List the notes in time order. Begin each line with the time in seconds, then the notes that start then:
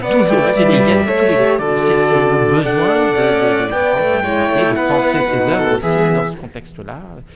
0.00 B3 B4 D5 F#5
0.27 A3 G5
0.55 G3 E5
1.05 A3 A4 C#5
1.35 G4
1.58 D3 F#4 A4 D5
2.61 D4 A4 D5 F#5
3.15 C#4
3.70 B3 B4 G5
3.99 A3
4.23 G#3 E4 C#5
4.49 A3
4.75 B3 B4 F#5
5.25 B2 D#4
5.57 A4
5.80 E3 B3 G#4 E5